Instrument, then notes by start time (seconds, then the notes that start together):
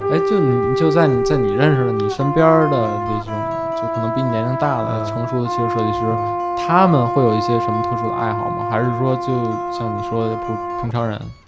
trombone
0.00 G4
2.18 F4
3.26 E4
5.43 F4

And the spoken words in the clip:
哎，就你就在你在你认识的你身边的这种，就可能比你年龄大的、嗯成熟的汽车设计师，嗯他们会有一些什么特殊的爱好吗？还是说就像你说的普平常人？